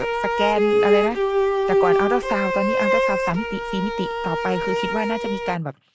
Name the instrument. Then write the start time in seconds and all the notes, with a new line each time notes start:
violin
0.00 A#4
0.55 G#4
1.14 G4
2.22 C5
3.34 A#4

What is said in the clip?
สแกนอะไรนะแต่ก่อนอัลตราซาวตอนนี้อัลตราซาวสามมิติสี่มิติต่อไป คือคิดว่าน่าจะมีการแบบ